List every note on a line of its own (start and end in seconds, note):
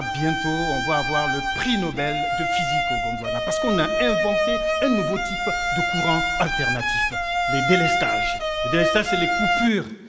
0.00 1.94 G5
1.96 3.23 F5
3.23 5.16 D#5
5.16 6.44 F5
6.45 6.78 G5
6.79 7.11 G#5
7.11 8.39 F5
8.39 9.04 D#5
9.04 9.68 F5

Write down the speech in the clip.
Bientôt, on va avoir le prix Nobel de physique au Gondwana parce qu'on a inventé un nouveau type de courant alternatif, les délestages. Les délestages, c'est les coupures